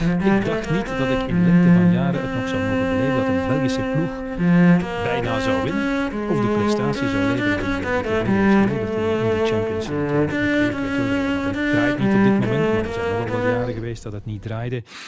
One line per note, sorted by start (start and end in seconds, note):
0.00 0.20 F3
0.20 0.42 G3
0.43 0.64 A3
0.64 0.85 A#3
0.86 1.29 C4
1.30 2.13 F3
2.13 4.37 C4
4.37 4.80 F3
4.80 5.23 A#3
5.25 5.68 C4
5.68 6.11 C#4
6.11 6.95 G#3
6.95 7.38 C#4
7.38 7.59 D4
7.61 7.82 C#4
7.83 8.04 B3
8.04 8.25 A3
8.26 8.68 G3
8.68 9.86 A3
9.86 10.29 D3
10.30 10.72 D4
10.72 11.54 C#4
11.54 11.97 D4
11.99 12.42 G3
12.45 12.84 A3
12.84 13.27 A#3
13.29 13.71 B3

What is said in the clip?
ik dacht niet dat ik in lengte van jaren het nog zou mogen beleven dat een Belgische ploeg bijna zou winnen. Of de prestatie zou leveren die, die Club Brugge heeft geleverd in, in de Champions League. En ik, ik weet wel, Real Madrid draait niet op dit moment, maar er zijn nogal wel jaren geweest dat het niet draaide.